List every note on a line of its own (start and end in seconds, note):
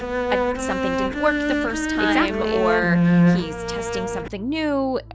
0.00 0.55 B3
0.55 1.12 C4
1.13 1.70 D4
1.70 2.27 D#4
2.27 2.82 A3
2.82 3.39 F3
3.39 4.24 A#3